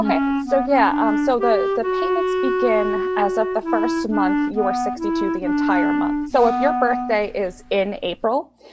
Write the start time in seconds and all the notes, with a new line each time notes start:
0.00 C#4
0.44 B3
0.66 C#4
0.88 D4
1.37 G4
1.80 F#4
3.61 E4
4.07 D4
4.51 B3
4.96 E4
5.40 D4
6.30 B3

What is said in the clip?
okay so yeah, um, so the the payments begin as of the first month you are 62 the entire month. So if your birthday is in April,